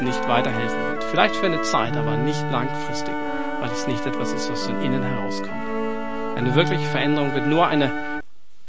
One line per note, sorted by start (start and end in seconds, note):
0.00 1.85 A3
0.00 0.48 C4
0.00 0.45 A4
0.06 0.96 F#5
0.50 0.95 D4
0.50 0.93 B4
0.93 1.86 E4
0.93 1.84 C#5
0.93 1.86 E5
1.85 2.75 D3
1.85 5.47 D4
1.85 3.66 A4
1.85 4.59 F#5
2.75 3.20 D4
3.22 3.67 C#4
3.66 4.13 B3
3.66 5.48 B4
4.13 4.58 A3
4.58 5.48 G3
4.58 6.40 E5
5.47 6.38 A3
5.47 6.38 C#4
5.47 8.21 A4
6.38 7.29 D3
6.38 8.21 D4
6.38 8.21 F#5
7.29 8.20 D4